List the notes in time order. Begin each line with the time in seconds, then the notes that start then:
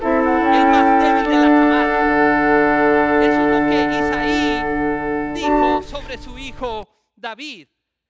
0.00 C4 E4 A4 E5
0.24 F#5
0.40 C#4 G5
1.23 D4 F#5
2.06 D3
5.39 D4 F#4 A5